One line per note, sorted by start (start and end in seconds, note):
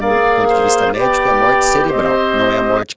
0.00 0.95 A#3
0.00 0.94 G#4
0.00 0.47 D5
0.00 0.94 F5
0.49 0.93 C5
0.93 1.91 B3
0.93 2.82 G4
0.93 1.87 D5
0.93 1.90 G5
1.87 2.83 C4
1.87 2.81 C5
1.87 2.83 D#5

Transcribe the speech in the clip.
do ponto de vista médico, é a morte cerebral, não é a morte